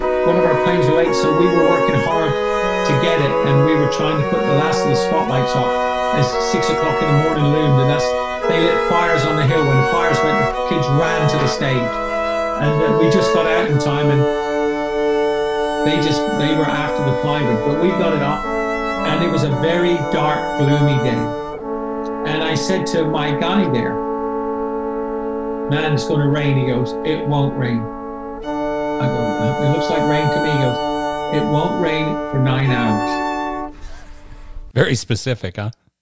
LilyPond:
<<
  \new Staff \with { instrumentName = "violin" } { \time 4/4 \tempo 4 = 57 b'4 cis''4 dis''4 cis''4~ | cis''4 dis''4 e''4 dis''4 | e''4 fis''8 e''8 dis''4 e''4 | cis''4 fis''2.~ |
fis''4 e''4. fis''4.~ | fis''8 e''2.~ e''8~ | e''2. fis''4~ | fis''2. a''4 | }
  \new Staff \with { instrumentName = "viola" } { \time 4/4 fis'2 b'2 | ais'4 b'4 cis''4 b'4~ | b'4 cis''4 b'2 | a'1 |
b'4. a'2~ a'8~ | a'1~ | a'1~ | a'1 | }
  \new Staff \with { instrumentName = "trombone" } { \time 4/4 dis'4 cis'4 gis'2 | fis'1 | gis'4 fis'2 e'4~ | e'4 d'2.~ |
d'4. cis'4 d'4.~ | d'8 cis'2.~ cis'8~ | cis'2. d'4~ | d'2. fis'4 | }
  \new Staff \with { instrumentName = "bassoon" } { \time 4/4 b4 ais4 gis8 fis8 e4 | fis4 b4 ais4 b4 | ais8 gis8 ais4 b8 a8 gis4 | a4 d2 d'8 cis'8 |
b8 a8 g8 a8 g8 fis8 e8 d8~ | d8 a2.~ a8~ | a2. d4~ | d2. d'4 | }
>>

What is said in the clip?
one of our planes were late, so we were working hard to get it, and we were trying to put the last of the spotlights up as six o'clock in the morning loomed, and that's they lit fires on the hill. When the fires went, the kids ran to the stage, and uh, we just got out in time, and they just they were after the plywood, but we got it up, and it was a very dark, gloomy day. And I said to my guy there, "Man, it's going to rain." He goes, "It won't rain." I go, "It looks like rain to me." He goes, "It won't rain for nine hours." Very specific, huh?